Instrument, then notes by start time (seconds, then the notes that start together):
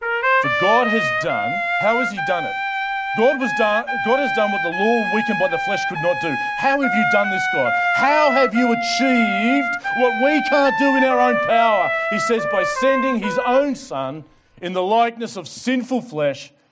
trumpet
0.01 A#4
0.22 C5
0.43 D5
0.82 D#5
1.28 F5
2.16 G5
3.39 G#5
3.86 G5
4.71 G#5
5.50 G5
5.94 G#5
6.81 F5
7.23 F#5
7.64 F5
8.07 E5
8.54 F5
9.83 G5
10.64 A5
11.09 D5
11.50 E5
12.36 D5
12.75 C5
13.22 B4